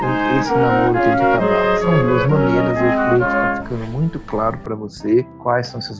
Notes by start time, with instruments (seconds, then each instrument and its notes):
0.00 bassoon G#3, clarinet D#4, oboe C5, flute G#5
0.44 bassoon A#3, clarinet C#4, oboe A#4, flute F#5
0.66 bassoon C4, clarinet D#4
0.92 bassoon C#4, clarinet F4, oboe G#4, flute F5
1.16 clarinet F#4, oboe A#4
1.37 bassoon F#3, clarinet G#4, oboe C5, flute D#5
1.80 bassoon F3, oboe C#5, flute C#5
2.07 oboe B4
2.27 bassoon F#3, clarinet C#4, oboe A#4, flute A#4
2.53 flute D#5
2.72 bassoon G#3, clarinet C4, oboe G#4
2.96 oboe F#4
3.17 bassoon C#3, clarinet G#3, oboe F4, flute C#5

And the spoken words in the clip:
esse namoro tem que acabar. São duas maneiras eu creio que está ficando muito claro para você quais são essas